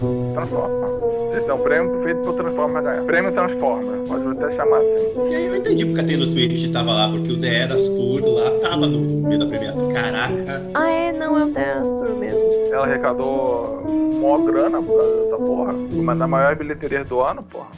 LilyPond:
\new Staff \with { instrumentName = "tuba" } { \time 4/4 \tempo 4 = 117 b,4 b4 ais4 b4~ | b1 | c'8 b8 a4 b4 e4~ | e2. g4 |
a4 d4 d'8 cis'8 b4 | fis4 cis'4 d'8 cis'8 b4 | a4 b4 cis'4 dis'4 | e'4 a4 b4 e4 | }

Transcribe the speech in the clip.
Transforma. Um prêmio feito pro Transformer ganhar. Prêmio Transformer, pode até chamar assim. E aí eu entendi porque a Taylor Swift tava lá, porque o The Eras Tour lá tava no, no meio da premiação. Caraca. Ah, é, não, é o Terence Tour mesmo. Ela arrecadou mó grana por causa dessa porra. Foi uma das maiores bilheterias do ano, porra.